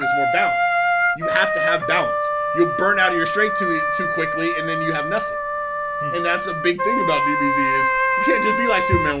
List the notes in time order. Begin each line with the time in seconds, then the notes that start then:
0.00 F5
1.20 D#5
1.80 D5
6.78 C5